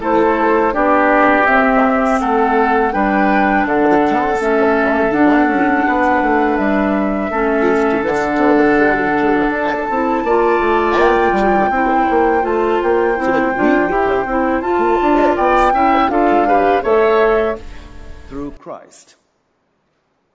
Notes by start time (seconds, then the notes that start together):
0.00 A3 E4 A4 C5
0.72 B3 D4 G4 D5
1.46 C4 E5
2.19 A3 A4 F#5
2.92 G3 D4 B4 G5
3.65 D3 A4 F#5
4.39 A3 C#4 E5
5.11 D4 F#5
5.47 C#4
5.87 B3 B4
6.22 A3
6.57 G3 E5
7.30 A3 C#4 A4
8.04 D3 D4 F#5
9.49 D4 A5
9.90 C4 E4
10.23 A#3 F4 D5
10.59 A3
10.95 A#3 G5
11.32 G3
11.69 C4 E4 C5
12.10 A#3
12.41 A3 F4 A5
12.82 A#3 G5
13.15 C4 E4
13.54 D4 F4
13.88 E4 G4
14.25 C4 E4
14.61 F4 A5
15.01 D4
15.36 B3 D5 G5
15.72 C#4 E4 E5
16.08 D4 F4 A4 F5
16.47 G4 B4
16.82 A3 A4 C#5 E5